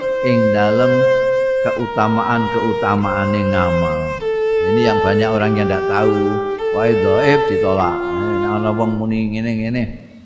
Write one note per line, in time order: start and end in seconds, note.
0.00 1.79 C5
1.79 2.99 A#4
3.02 4.20 C5
4.20 5.40 A4
5.41 6.58 G4
6.58 7.78 A4
7.80 9.00 F4